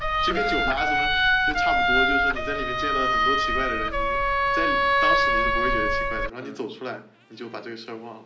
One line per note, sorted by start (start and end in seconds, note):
0.00 0.34 D#5
0.34 0.73 F5
0.76 1.54 F#5
1.54 2.33 F5
2.35 3.91 D#5
3.91 6.28 C#5